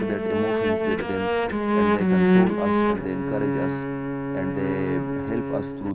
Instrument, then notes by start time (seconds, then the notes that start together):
cello
0.00 A3
1.01 A#3
1.51 G#3
1.99 F#3
2.47 G#3
2.98 C#3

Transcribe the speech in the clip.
that emotions with them and they console us and they encourage us and they help us through